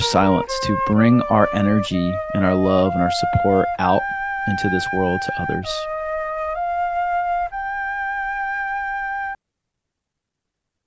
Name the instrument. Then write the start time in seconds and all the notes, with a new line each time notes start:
flute
0.00 A#4
0.47 C5
0.95 D5
1.90 D#5
2.83 F5
3.78 G5
5.63 D#5
6.55 F5
7.50 G5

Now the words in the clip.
of silence to bring our energy and our love and our support out into this world to others.